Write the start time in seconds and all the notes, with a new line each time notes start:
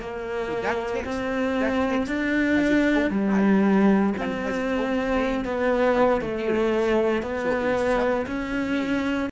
0.00 A#3
1.04 C4
2.07 D4
3.10 G3
4.17 C4
5.45 B3
6.21 A3
7.22 B3
8.26 C#4